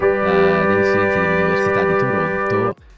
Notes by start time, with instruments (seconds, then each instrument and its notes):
0.00 tuba G3, trombone G4, horn B4, trumpet D5